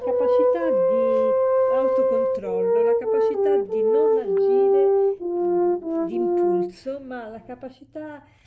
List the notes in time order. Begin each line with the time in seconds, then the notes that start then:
0.00 B4
0.58 C5
2.43 A#4
3.03 A4
3.33 G4
3.68 A4
4.23 G4
5.19 F4
5.81 E4
6.10 F4